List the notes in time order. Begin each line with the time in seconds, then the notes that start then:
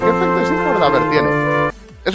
0.00 F3 C4 A4 C5
0.58 F4
0.83 D#3
1.15 D3 D5
1.42 B4